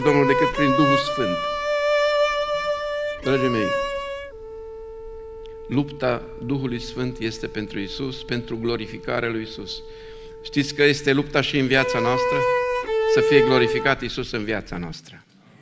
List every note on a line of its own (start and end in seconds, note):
0.00 0.54 B4
0.55 1.04 C#5
1.04 3.19 D5
3.23 4.30 C#5
4.31 11.77 A4
11.77 12.84 B4
12.86 13.93 A4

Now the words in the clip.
Domnul decât prin Duhul Sfânt. Dragii mei, lupta Duhului Sfânt este pentru Isus, pentru glorificarea lui Isus. Știți că este lupta și în viața noastră? Să fie glorificat Isus în viața noastră.